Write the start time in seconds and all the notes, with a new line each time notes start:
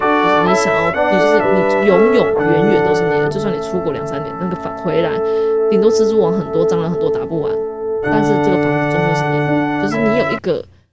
0.00 D4 F#4 A4 D5
0.46 C#4 E4 E5
0.94 B3 D4 D5 F#5
1.17 A3
1.39 G3 B4 E5
1.86 A3 C#4 A4
2.37 D3 D4 F#5
2.58 E3
2.82 F#3
3.03 D3
3.28 A3 C#4 E5
8.02 D3 D4 F#5
9.46 D4
9.91 C#4 E4 E5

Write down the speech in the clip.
就是你想要，你就是你永永远远都是你的。就算你出国两三年，那个返回来，顶多蜘蛛网很多，蟑螂很多，打不完。但是这个房子终究是你的，就是你有一个，